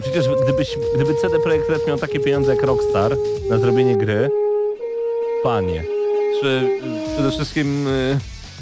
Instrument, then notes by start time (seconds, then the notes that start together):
horn
0.00 C5
0.68 A#4
2.04 G#4
3.41 G4
4.07 G#4
4.79 A#4
5.81 G#4
6.48 G4
6.78 D#4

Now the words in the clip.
Przecież gdybyś, gdyby CD Projekt Red miał takie pieniądze jak Rockstar na zrobienie gry, panie. Czy y, przede wszystkim y,